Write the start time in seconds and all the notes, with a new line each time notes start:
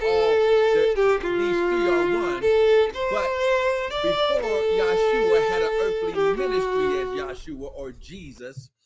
0.00 A4
0.95 G4
1.22 F4
2.41 A4
2.94 C5
3.90 D5
4.42 A4
6.13 G4
6.37 F#4